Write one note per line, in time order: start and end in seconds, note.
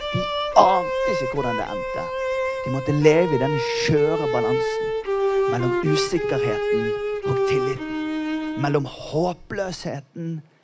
0.00 0.53 D5
0.53 1.35 C5
1.37 1.64 B4
1.66 3.00 C5
3.00 3.95 A#4
3.95 5.04 A4
5.05 5.59 G4
5.59 5.84 F4
5.84 6.11 G4
6.15 7.21 G#4
7.21 7.76 G4
7.77 8.86 D#4